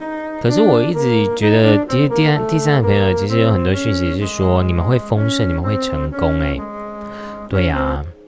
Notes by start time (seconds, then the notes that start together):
0.00 D#4
0.47 D4
0.93 A#3
1.40 D#4
1.63 D4
1.88 C4
2.09 A#3
2.33 A3
2.81 A#3
3.28 C4
3.70 C#4
4.20 G#3
5.14 C#4
5.62 C4
6.10 C#4
6.56 G#3
7.50 C#4
7.73 C4